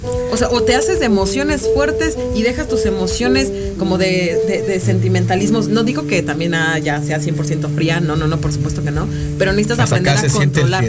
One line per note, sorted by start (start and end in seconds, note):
0.03 0.54 B3
0.54 1.06 A3
1.06 1.60 G3
1.61 2.14 A3
2.14 2.67 B3
2.67 3.20 A3
3.23 3.75 G3
3.75 4.29 E3
4.29 4.81 A3
4.81 5.35 A2
5.37 10.72 D3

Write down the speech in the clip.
O sea, o te haces de emociones fuertes y dejas tus emociones como de, de- de sentimentalismos. No digo que también ah, ya sea 100% fría, no, no, no, por supuesto que no. Pero necesitas Hasta aprender acá a se siente el controlar.